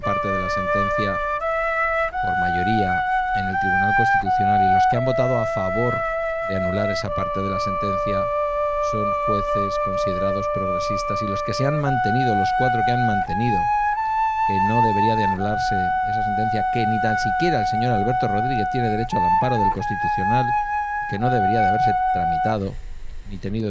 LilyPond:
\new Staff \with { instrumentName = "flute" } { \time 4/4 \tempo 4 = 85 d''2 e''4 fis''4~ | fis''4 g''4 fis''4 e''4~ | e''2 d''2~ | d''1~ |
d''8. fis''2 gis''4 a''16~ | a''4.~ a''16 fis''2~ fis''16~ | fis''2. a''8 gis''16 a''16 | gis''2 fis''2 | }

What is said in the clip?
parte de la sentencia por mayoría en el Tribunal Constitucional y los que han votado a favor de anular esa parte de la sentencia son jueces considerados progresistas y los que se han mantenido, los cuatro que han mantenido, que no debería de anularse esa sentencia, que ni tan siquiera el señor Alberto Rodríguez tiene derecho al amparo del Constitucional y que no debería de haberse tramitado ni tenido